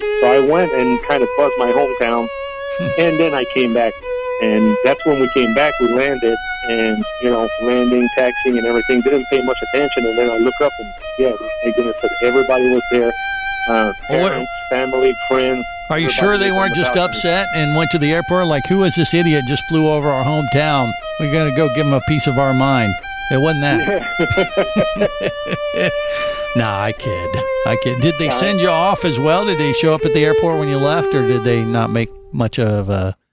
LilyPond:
\new Staff \with { instrumentName = "violin" } { \time 4/4 \tempo 4 = 60 gis'8 ais'8 b'4 cis''2 | b'4 e''4 fis''4 dis''4 | gis''8 fis''8 f''2 dis''4 | f''8 gis''16 f''16 g''4 f''2 |
g''4 f''4 g''2 | f''4 dis''4 f''4 g''4 | f''8 dis''8 d''2 c''4 | d''4 ais'4 a'8 g'4. | }